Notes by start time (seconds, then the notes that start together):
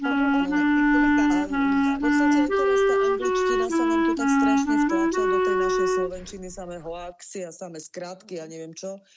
0.00 C#4
0.48 D4
1.49 C#4
2.00 D4
2.48 G4
3.19 F#4
3.68 E4
4.16 C#4
4.65 D4
4.88 E4
5.12 F#4